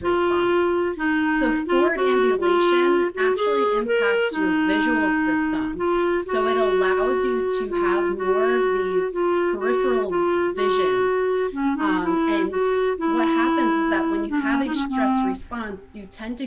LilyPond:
\new Staff \with { instrumentName = "clarinet" } { \time 4/4 \tempo 4 = 125 f'2 dis'4. f'8 | fis'4 f'4. fis'8 gis'4 | ais'4 dis'2. | f'4 fis'2. |
f'4 fis'2 f'4 | fis'4 f'4 fis'2 | cis'8 dis'8 e'4 fis'4 e'4~ | e'4.~ e'16 d'16 cis'8 dis'16 cis'16 c'4 | }